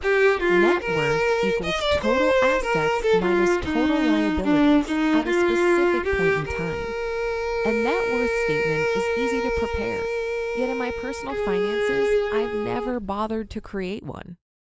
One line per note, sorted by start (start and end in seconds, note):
0.03 0.40 G4
0.40 0.80 F4
0.81 1.61 A#4
1.63 1.80 D#5
1.80 2.00 D5
2.02 2.62 C5
2.62 3.02 A#4
3.02 3.21 A4
3.21 3.62 F4
3.64 4.44 D#4
4.44 4.84 D4
4.87 5.26 D#4
5.26 6.04 F4
6.04 6.44 G4
6.45 11.29 A#4
11.30 12.91 G#4